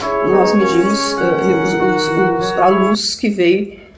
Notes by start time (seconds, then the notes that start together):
0.00 C#4 E4 G#4 C#5
0.29 B3 D#4
0.57 A#3 C#4 F#4
0.85 G#3 G#4
1.16 F#3 A#4 F#5
1.49 E3
1.78 D#3 F#4
2.07 E3
2.39 F#3 C#5
2.68 E4 G#4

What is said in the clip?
nós medimos uh, os, os, os, a luz que veio